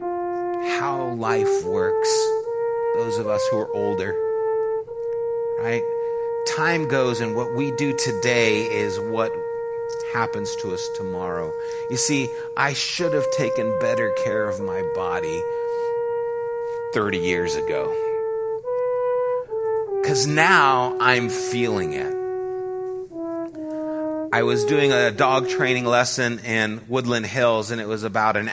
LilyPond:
\new Staff \with { instrumentName = "horn" } { \time 4/4 \tempo 4 = 74 f'4. g'8 a'4 ais'4 | c''8 ais'8 a'4 ais'2~ | ais'1~ | ais'1 |
c''2 ais'2~ | ais'4 a'2 b'4 | a'8 g'8 fis'2.~ | fis'8 e'8 dis'4 gis'4 fis'4 | }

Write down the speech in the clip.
how life works those of us who are older, right? Time goes, and what we do today is what happens to us tomorrow. You see, I should have taken better care of my body 30 years ago. Because now I'm feeling it. I was doing a dog training lesson in Woodland Hills, and it was about an